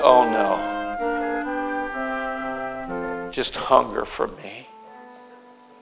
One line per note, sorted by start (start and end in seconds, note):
0.00 0.50 D#3
0.00 0.94 D#4
0.00 0.50 G4
0.00 0.50 G5
0.50 0.97 G#3
0.50 0.97 C5
0.50 1.44 F5
0.98 1.42 A#3
0.98 1.92 D4
0.98 1.20 A#4
1.20 1.44 G#4
1.42 1.89 B3
1.42 2.87 G4
1.42 1.91 G5
1.92 2.39 C4
1.92 3.35 C4
1.92 2.87 E5
2.39 2.86 C3
2.86 3.33 F3
2.86 3.34 F4
2.86 3.35 A4